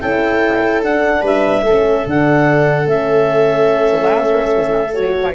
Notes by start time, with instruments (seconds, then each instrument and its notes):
0.00 tuba C#4, horn E4, viola A4, clarinet G5
0.83 horn D4, tuba D4, clarinet F#5
1.21 tuba G3, viola B4, clarinet E5
1.62 tuba A3, horn C#4, viola A4
2.05 tuba D3, horn D4, clarinet F#5
2.84 tuba A3, horn C#4, clarinet E5
4.93 horn F#4, clarinet C#5